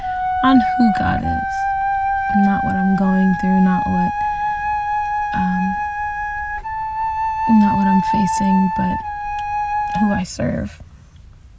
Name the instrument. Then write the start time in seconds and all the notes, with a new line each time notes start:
flute
0.00 F#5
1.22 G5
3.00 G#5
6.63 A5
9.01 G#5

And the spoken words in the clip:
on who God is. Not what I'm going through, not what um not what I'm facing, but who I serve.